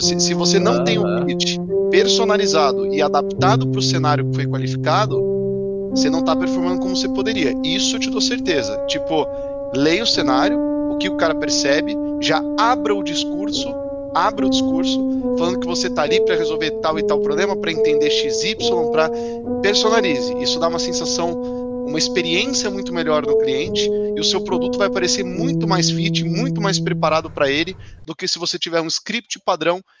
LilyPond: \new Staff \with { instrumentName = "tuba" } { \time 4/4 \tempo 4 = 71 f2 g2 | c2 g4 c'4~ | c'2 cis'2 | d'1 |
cis'4 c'4 b4 a4 | gis4 a4 ais4 b4~ | b2.~ b8 a8 | gis4 b4 e2 | }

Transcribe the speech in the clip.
Se, se você não uhum. tem um pitch personalizado e adaptado para o cenário que foi qualificado, você não está performando como você poderia. Isso eu te dou certeza. Tipo, leia o cenário, o que o cara percebe, já abra o discurso, abra o discurso, falando que você está ali para resolver tal e tal problema, para entender XY, para personalize. Isso dá uma sensação, uma experiência muito melhor no cliente e o seu produto vai parecer muito mais fit, muito mais preparado para ele do que se você tiver um script padrão